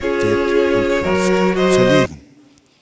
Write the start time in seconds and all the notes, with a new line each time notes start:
0.00 C#4 F4 G#4 C#5
1.03 F#3 F#4 A#4
1.55 C5 D#5